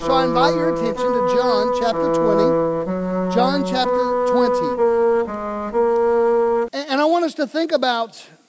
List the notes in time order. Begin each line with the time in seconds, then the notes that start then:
0.00 E3
0.94 B3
1.91 E3
2.85 F#3
3.82 B3
4.76 A#3
5.26 G#3
5.71 A#3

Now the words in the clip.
So I invite your attention to John chapter 20. John chapter 20. And I want us to think about